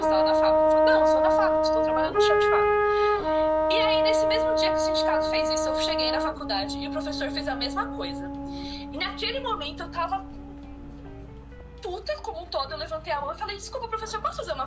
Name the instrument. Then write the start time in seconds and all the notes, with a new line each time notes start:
trombone
0.00 D#4
2.14 G#4
3.20 D#4
6.34 C#4